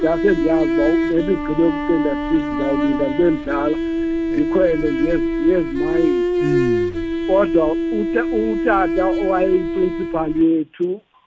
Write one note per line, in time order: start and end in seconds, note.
0.00 1.15 E4
1.15 3.46 D4
3.47 5.75 E4
5.75 6.90 F4
6.93 10.39 E4